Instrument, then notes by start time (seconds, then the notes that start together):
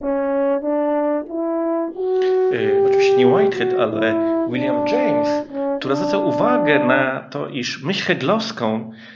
horn
0.01 C#4
0.61 D4
1.28 E4
1.95 F#4
2.57 G4
3.54 F#4
3.87 E4
4.50 D4
5.48 C#4
5.81 D4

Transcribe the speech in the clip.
oczywiście nie Whitehead, ale William James, która zwraca uwagę na to, iż myśl heglowską